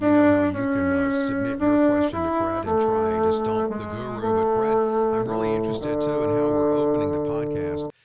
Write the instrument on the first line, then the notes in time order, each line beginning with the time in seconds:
bassoon
0.00 D4
0.52 C#4
1.58 D4
2.12 E4
2.65 A3
3.68 G#3
4.20 A3
5.25 A2
5.80 D3